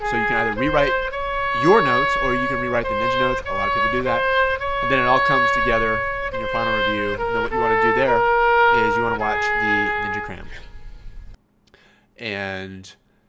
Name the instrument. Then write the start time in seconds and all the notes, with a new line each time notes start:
oboe
0.00 G#4
0.56 C5
1.11 C#5
2.83 C5
3.45 C#5
4.04 C5
4.59 C#5
6.32 C5
7.18 A#4
7.51 A4
8.06 A#4
9.19 G#4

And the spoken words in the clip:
So you can either rewrite your notes or you can rewrite the Ninja notes. A lot of people do that. And then it all comes together in your final review. And then what you want to do there is you want to watch the Ninja Cram. And